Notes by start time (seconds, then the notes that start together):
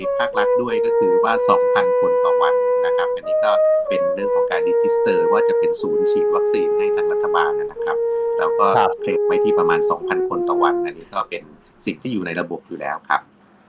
0.00 C#5
0.33 B4
0.67 A#4
1.28 B4
3.23 D#5
3.85 C#5
4.18 B4
4.49 A#4
5.78 G#4
7.75 A#4
8.98 G#4
10.00 F#4
10.31 F4